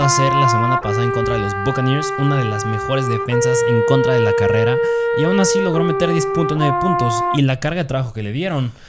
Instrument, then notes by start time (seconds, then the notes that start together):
trombone
0.00 F4
0.82 G4
3.30 A#4
5.73 G4
6.58 F4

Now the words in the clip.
hacer la semana pasada en contra de los Buccaneers, una de las mejores defensas en contra de la carrera, y aún así logró meter 10.9 puntos. Y la carga de trabajo que le dieron,